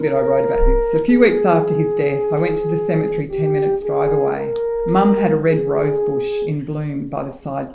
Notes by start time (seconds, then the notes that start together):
0.00 A#4
1.08 G#4
3.28 G4
3.81 G#4
4.36 A#4
5.46 G#4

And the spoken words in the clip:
bit I wrote about this. A few weeks after his death, I went to the cemetery 10 minutes drive away. Mum had a red rose bush in bloom by the side